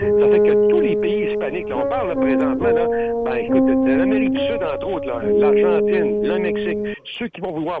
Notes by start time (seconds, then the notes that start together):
0.00 G#3
1.74 C#4
2.15 C4
2.61 A#3
3.47 C4
4.33 C#4
5.20 G#3